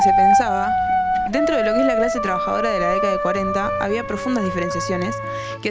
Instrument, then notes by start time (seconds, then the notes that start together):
flute
0.00 G5
0.43 F#5
1.31 E5
2.15 D5
3.87 C#5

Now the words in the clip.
se pensaba, Dentro de lo que es la clase trabajadora de la década de 40 había profundas diferenciaciones que